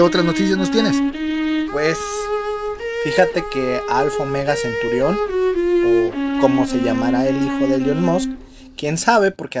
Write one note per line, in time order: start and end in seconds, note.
0.00 0.55 D#4
0.55 1.11 C#4
1.14 1.68 D#4
1.68 2.79 G#4
2.79 3.34 A#4
3.36 4.47 G#4
4.47 5.02 A#4
5.02 5.29 G#4
5.29 5.54 F#4
5.54 6.09 F4
6.13 6.67 C#4
6.67 7.23 C4
7.24 7.79 C#4
7.79 8.34 C4